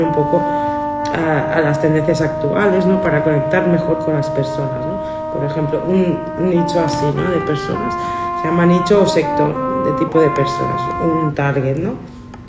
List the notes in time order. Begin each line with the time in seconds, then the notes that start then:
0.00 D4
1.21 D#4
6.54 D4
7.16 G4
7.74 F4
8.95 D#4
9.21 D4
9.52 C4
10.14 F4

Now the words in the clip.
un poco a, las tendencias actuales, ¿no? Para conectar mejor con las personas, ¿no? Por ejemplo, un, nicho así, ¿no? De personas, se llama nicho o sector de tipo de personas, un target, ¿no?